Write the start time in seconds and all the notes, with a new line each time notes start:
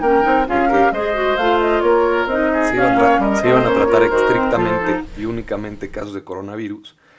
0.00 A#3 C#4 A#4 G5
0.21 C4 D#4
0.46 C#4 F4 G#4 F5
0.68 G4 A#4
0.91 G#3 G#4 C5 D#5
1.14 F#4
1.37 A3 F4 F5
1.60 D#5
1.81 A#3 A#4 C#5
2.26 C4 D#4 D#5
2.53 G#4
2.73 C#4 F5
2.95 A#3 C#5
3.19 G3 A#4 D#5
3.42 A3 C4 C5
3.65 A#3 C#4 C#5
3.87 F4 A#4
4.10 D#3 F#4 C5
4.32 C4
4.55 F3 F4 A4
4.80 D#4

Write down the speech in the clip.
de que se iban, se iban a tratar estrictamente y únicamente casos de coronavirus,